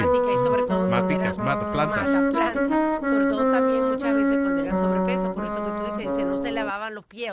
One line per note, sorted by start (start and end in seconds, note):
0.00 0.67 B3
0.68 1.34 F#3
1.37 2.00 G#3
2.00 2.32 C#4
2.32 2.49 E4
2.54 2.68 C#4
2.68 3.01 D#4
3.01 3.34 C#4
3.35 3.98 C4
3.98 4.65 C#4
4.69 5.35 F#3
5.35 6.01 G#3
6.01 6.68 C#3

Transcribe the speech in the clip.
Matica, y sobre todo cuando Maticas, eran... mata, plantas. Mata, planta. Sobre todo también muchas veces cuando eran sobrepeso, por eso que tú dices, dice, no se lavaban los pies.